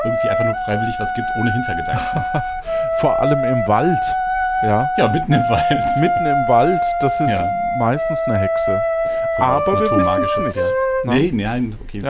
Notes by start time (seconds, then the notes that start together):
0.00 E5
0.52 F#5
2.63 E5
3.67 F#5
5.29 F5
7.91 E5
9.47 D5
10.55 C5